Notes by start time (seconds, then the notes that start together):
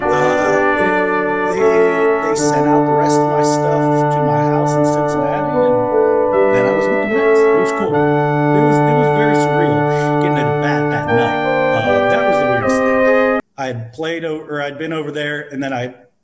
0.00 B3 D4 F#4 D5
0.43 G4
0.75 F#3 A4
1.58 A3 C#4 E5
2.37 D3 D4 F#5
4.73 D4
5.13 C#4
5.51 B3 B4
5.90 A3
6.31 G3 E5
7.08 A3 C#4 A4
7.88 D3 D4 F#5
11.04 A#3 A#4 G5
11.43 C5
11.83 B3 G4 D5
12.61 C4 C5 D#5
13.04 G#4